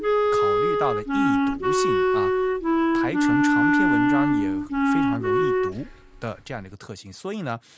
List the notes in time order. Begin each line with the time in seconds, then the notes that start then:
0.00 G#4
1.05 C#4
1.60 F#4
2.60 E4
3.10 D4
4.68 C#4
5.19 F#4